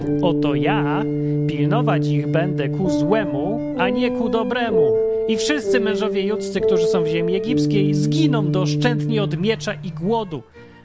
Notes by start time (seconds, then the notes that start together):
0.00 D3
2.83 D4
3.74 B3
4.70 A3
5.62 G3
6.59 A3
7.46 D3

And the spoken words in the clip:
Oto ja pilnować ich będę ku złemu, a nie ku dobremu. I wszyscy mężowie judzcy, którzy są w ziemi egipskiej, zginą doszczętni od miecza i głodu.